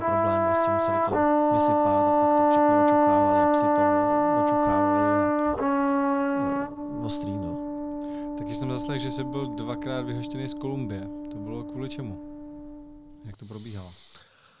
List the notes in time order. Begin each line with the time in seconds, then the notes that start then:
0.00 E4
1.13 D4
5.59 C#4
6.70 D4